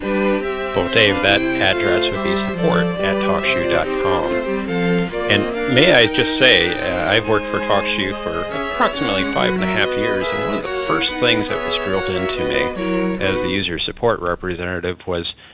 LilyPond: <<
  \new Staff \with { instrumentName = "violin" } { \time 4/4 \tempo 4 = 141 b'4 e''4. f''8 g''4 | f''4 e''4 d''2 | e''8 d''8 c''2 f''4 | d''8 dis''8 f''4 g''2~ |
g''4 gis''2 dis''4 | e''4 fis''4. e''8 dis''4 | e''4 fis''2 e''4 | fis''8 e''8 dis''4 cis''4 b'4 | }
  \new Staff \with { instrumentName = "violin" } { \time 4/4 g'2 c''8 b'8 c''4~ | c''2. b'4 | c''4 g'4 f'8 g'8 a'4 | f'4 ais'2. |
c''1 | cis''2 b'8 ais'8 b'4~ | b'4 cis''4 b'4 cis''4~ | cis''4 b'4 ais'4 fis'4 | }
  \new Staff \with { instrumentName = "viola" } { \time 4/4 d'4 c'4. d'8 e'4 | f'4 g'4 a'4 g'4~ | g'8 f'8 dis'8 d'8 c'2 | ais4. f'8 dis'2~ |
dis'2. gis'4~ | gis'4 cis'4 fis'2 | gis'4 fis'8 e'8 dis'4 gis'4 | fis'2 e'4 dis'4 | }
  \new Staff \with { instrumentName = "cello" } { \time 4/4 g4 c'2 c4 | a4 g4 f4 g4 | c4 c'8 ais8 a8 g8 f4 | ais8 c'8 d'4 dis'4. d'8 |
c'8 ais8 gis2. | cis'8 b8 ais8 gis8 fis4 b4 | ais8 gis8 ais4 b2 | ais4 b4 fis4 b,4 | }
>>